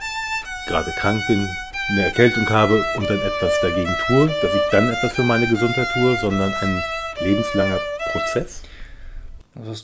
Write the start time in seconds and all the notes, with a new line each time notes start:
0.00 A5
0.44 F#5
1.73 G5
2.13 F#5
2.57 E5
3.01 D5
3.84 E5
4.28 D5
4.70 E5
4.91 F5
5.14 G5
5.54 F5
6.29 E5
7.15 D5
7.99 E5